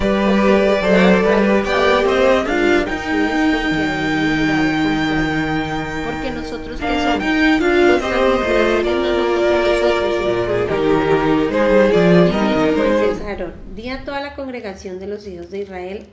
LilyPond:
<<
  \new Staff \with { instrumentName = "violin" } { \time 4/4 \tempo 4 = 146 d''1 | g''4 dis''4 f''4 g''4~ | g''1~ | g''1~ |
g''8 f''4 g''4 f''4 dis''8~ | dis''4. d''2~ d''8~ | d''2 ais'2 | c''4 d''4 dis''4 c''4 | }
  \new Staff \with { instrumentName = "violin" } { \time 4/4 b'2 c''4 b'4 | d''4 c''4 ais'2~ | ais'1~ | ais'1~ |
ais'2.~ ais'8 c''8~ | c''4. ais'2~ ais'8~ | ais'4. gis'8 g'2 | gis'2 ais'4. gis'8 | }
  \new Staff \with { instrumentName = "viola" } { \time 4/4 g'2 a'4. g'8~ | g'2 f'4 dis'4~ | dis'1~ | dis'1~ |
dis'8 d'4 dis'4 f'4 g'8~ | g'8 f'2.~ f'8~ | f'2 dis'2~ | dis'4 f'4 dis'2 | }
  \new Staff \with { instrumentName = "cello" } { \time 4/4 g2 fis4 g4 | b4 c'4 d'4 dis'4~ | dis'4 dis2.~ | dis1~ |
dis8 ais4 dis'4 d'4 c'8~ | c'8 a4 ais2~ ais8~ | ais4 ais,4 dis2 | gis8 g8 f4 g8 dis8 gis4 | }
>>